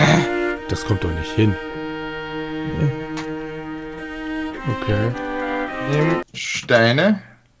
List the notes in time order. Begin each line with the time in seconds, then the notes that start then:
0.00 D4 F4 A#4 F5
0.57 D#4 G5
1.73 D#3
3.97 D#4
4.54 C4 C5
5.10 B3 D4 G4
5.40 F5
5.67 C4 D#4 D#5
5.96 F4 A4